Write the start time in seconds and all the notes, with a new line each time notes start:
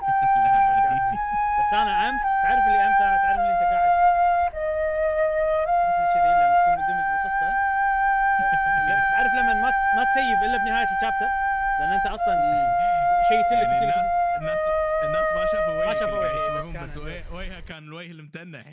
0.00 G5
1.12 G#5
2.23 G5
3.36 F5
4.52 D#5
5.65 F5
6.75 G5
12.16 F5
14.40 D#5